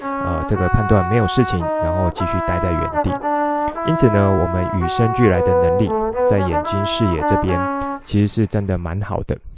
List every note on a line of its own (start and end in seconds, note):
0.00 0.53 C#4
0.54 1.60 F#4
1.60 2.13 D#4
2.19 2.92 E4
2.92 3.05 D4
3.06 3.20 C#4
3.22 3.74 D4
3.74 4.80 E4
4.80 5.32 F#4
5.32 5.85 B3
5.86 6.13 A3
6.13 6.36 B3
6.36 6.49 C#4
6.51 6.63 D4
6.63 7.17 E4
7.19 7.46 D4
7.47 8.00 C#4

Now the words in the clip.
呃，这个判断没有事情，然后继续待在原地。因此呢，我们与生俱来的能力。在眼睛视野这边，其实是真的蛮好的。